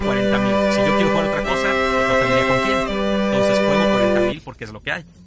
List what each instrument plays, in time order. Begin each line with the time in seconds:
0.00 cello G3, viola G4, violin B4 D5
1.44 cello C4, violin C5 E5
2.86 cello G3, violin B4 D5
3.97 viola F4